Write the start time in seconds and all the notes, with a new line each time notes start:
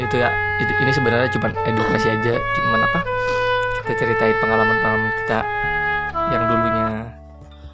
0.00 G#4
1.54 A4
2.32 C#5
3.05 B4
3.84 A4
5.39 G#4
6.13 E4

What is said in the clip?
itu ya, itu- ini sebenarnya cuman edukasi aja, cuman apa? Kita ceritain pengalaman-pengalaman kita yang dulunya